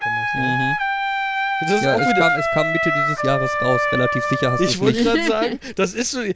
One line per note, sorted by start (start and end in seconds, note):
0.00 0.79 G#5
0.79 1.97 G5
1.98 2.37 F5
2.37 3.16 E5
3.17 4.74 D5